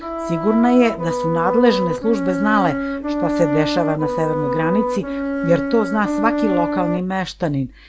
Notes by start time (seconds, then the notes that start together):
0.00 E4
0.97 B3
2.00 C#4
3.01 D4
3.98 B3
5.01 C#4
6.02 D4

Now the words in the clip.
Sigurna je da su nadležne službe znale šta se dešava na severnoj granici, jer to zna svaki lokalni meštanin